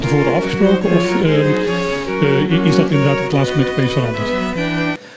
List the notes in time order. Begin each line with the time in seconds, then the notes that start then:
0.00 A#3 C#4 F4 A#4
0.19 G#3
0.40 F#3 F#4
0.63 D#4 C5
0.81 F3 F4 G#4 C#5
1.04 F#3 A#4
1.23 G#3 D#4 G#4 C5
1.43 F#3
1.66 F3 C#4 C#5
1.87 C#3
2.05 F#3 F#4 A#4
2.49 A#3 C#4 F#4
2.90 F#4 A#4 C#5
3.29 B3 B4 D#5
3.94 A3
4.13 G#3 B3 E5
4.32 F#3
4.54 E3 D4 G5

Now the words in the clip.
tevoren afgesproken of ehm, eh, is dat inderdaad op het laatste moment opeens veranderd?